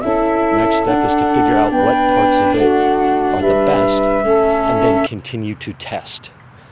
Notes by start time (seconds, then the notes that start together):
0.00 C#4 E4 A4 E5
0.85 D4 F#5
1.71 B3 B4 G5
2.54 A3 F#4 F#5
3.40 G3 B4 E5
4.23 A3 C#4 A4